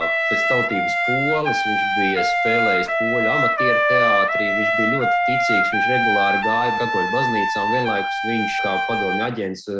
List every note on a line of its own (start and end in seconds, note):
0.00 0.69 E5
0.69 1.41 F5
1.44 2.16 G5
2.16 2.87 F5
2.87 3.57 E5
3.57 4.28 D5
4.28 5.00 E5
5.01 5.72 F5
5.72 6.42 G5
6.42 7.85 A5
7.85 9.28 G5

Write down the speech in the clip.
pēc tautības polis, viņš bija spēlējis poļu amatieru teātrī, viņš bija ļoti ticīgs, viņš regulāri gāja katoļu baznīcā un vienlaikus viņš kā padomju aģents